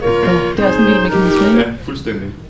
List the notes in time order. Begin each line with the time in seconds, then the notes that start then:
0.00 A#3 F4 A#4 C#5
0.56 C4 D#4 G#4 C5
0.85 C#4
1.08 D#4 G4 A#4
1.38 C#4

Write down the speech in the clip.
Ja, det er også en vild mekanisme, ikke? ja, fuldstændig.